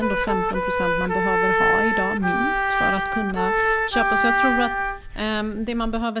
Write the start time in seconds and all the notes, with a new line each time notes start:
0.00 B4
0.27 A4
0.53 B4
1.08 A4
2.22 G4
3.35 A4
3.91 G4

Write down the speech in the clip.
ändå 15% man behöver ha idag minst för att kunna köpa. Så jag tror att ehm, det man behöver